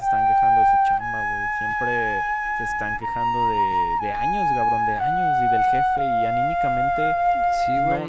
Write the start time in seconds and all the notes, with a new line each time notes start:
0.00 G5
0.99 G#5
3.00 A#5
3.99 G#5
4.98 F#5
5.98 F5